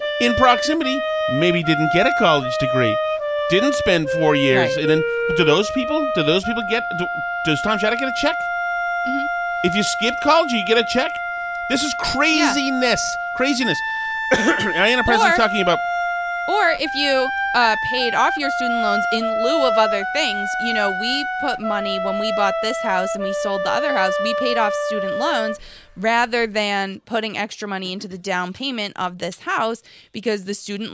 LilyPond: \new Staff \with { instrumentName = "clarinet" } { \time 4/4 \tempo 4 = 75 d''4 dis''4 f''4 dis''4 | d''4 c''4 ais'4 dis''4 | f''1~ | f''1~ |
f''4 a''2 f''4~ | f''4 g''4 a''8 g''8 f''4 | e''4 fis''2 e''4~ | e''4 d''2. | }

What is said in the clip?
in proximity maybe didn't get a college degree, didn't spend four years, Right. and then do those people? Do those people get? Do, does Tom Shattuck get a check? Mhm. If you skipped college, you get a check. This is craziness, craziness. Ayanna Presley's talking about Or if you uh, paid off your student loans in lieu of other things, you know, we put money when we bought this house and we sold the other house, we paid off student loans rather than putting extra money into the down payment of this house because the student